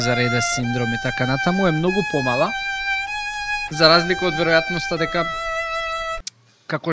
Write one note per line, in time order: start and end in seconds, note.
0.00 0.62 F5
0.62 1.86 G5
1.86 2.46 G#5
2.46 3.06 G5
3.06 3.68 G#5
3.72 4.96 G5
4.96 6.19 E5